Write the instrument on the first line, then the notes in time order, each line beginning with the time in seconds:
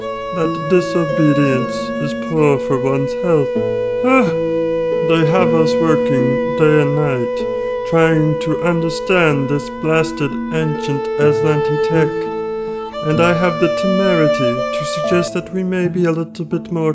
violin
0.00 C#5
2.37 B4
10.59 A4
12.92 D5